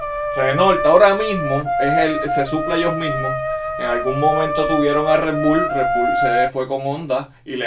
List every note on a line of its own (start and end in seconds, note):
0.00 1.62 D5
1.64 2.05 F5
2.05 2.25 D#5
2.26 2.45 F5
2.45 4.04 D#5
4.04 5.26 D5
5.30 5.68 D#5
5.68 6.49 F5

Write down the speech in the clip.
Renault ahora mismo es el, se suple ellos mismos. En algún momento tuvieron a Red Bull, Red Bull se fue con Honda y le